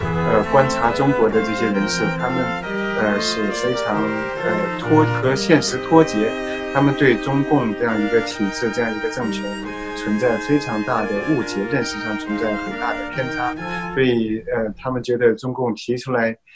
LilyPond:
<<
  \new Staff \with { instrumentName = "violin" } { \time 4/4 \tempo 4 = 137 e''2. f''4 | g''4 f''4 dis''2 | d''4 c''2 ais'4 | dis''1~ |
dis''2 f''4 g''4~ | g''4 ais''4 gis''2~ | gis''2. g''4 | f''2 g''4 gis''4 | }
  \new Staff \with { instrumentName = "trumpet" } { \time 4/4 gis'4 a'4 b'4 c''4 | ais'4 a'4 ais'4 c''4~ | c''8 ais'4. a'4 f'4 | ais'4 g'2.~ |
g'2 ais'2~ | ais'2 c''2~ | c''4 d''4 ais'2 | c''4 ais'2 a'4 | }
  \new Staff \with { instrumentName = "cello" } { \time 4/4 b4 c'4 b4 c'4~ | c'2 g'4 f'4~ | f'8 g'16 gis'16 g'4 f'8 dis'8 d'4 | ais4 dis'2.~ |
dis'2 d'4 dis'4~ | dis'1~ | dis'4 f'2 dis'4~ | dis'4 d'4 dis'4 f'4 | }
  \new Staff \with { instrumentName = "double bass" } { \time 4/4 e4 a4 gis4 a8 g8 | f8 e8 f4 g4 a4 | ais4 dis4 f4 ais,4 | g4 c'2.~ |
c'2 ais4 dis'4~ | dis'4 g4 gis2~ | gis4 ais8 c'8 d'8 ais8 dis'4 | gis4 ais4 dis4 f4 | }
>>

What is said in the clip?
呃，观察中国的这些人士，他们，呃，是非常呃脱和现实脱节，他们对中共这样一个体制、这样一个政权存在非常大的误解，认识上存在很大的偏差，所以呃，他们觉得中共提出来，